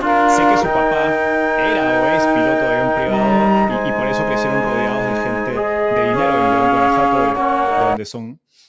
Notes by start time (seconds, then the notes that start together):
0.00 D4 F4 A#4 F5
0.63 D#4 G5
3.07 G3 A#5
3.69 G#3 C5 G#5
5.54 G#4 D#5
6.13 C#4 C#5 F5
7.34 A#3 C#4 F#5
7.67 D#4